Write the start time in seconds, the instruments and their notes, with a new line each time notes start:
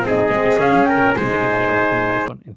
0.00 double bass C4, trumpet G#4
0.06 horn D#4, flute D#5
0.29 double bass G#3, horn C4
0.58 double bass C#4, horn C#4, flute F5
0.84 trumpet A#4, flute G5
1.15 double bass G#3, horn D#4, trumpet C5, flute G#5